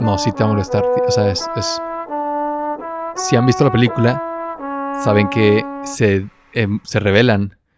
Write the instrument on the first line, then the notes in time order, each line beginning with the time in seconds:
trombone
0.00 D4
0.34 C#4
0.66 B3
1.39 E4
2.08 D4
2.80 E4
3.15 F#4
3.88 E4
4.58 C#4